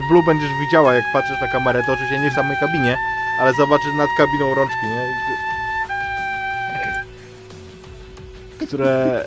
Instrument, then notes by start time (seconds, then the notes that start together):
trumpet
0.00 A#5
0.85 G#5
1.15 G5
1.77 G#5
2.32 G5
2.94 A5
3.52 A#5
4.68 A5
5.88 G5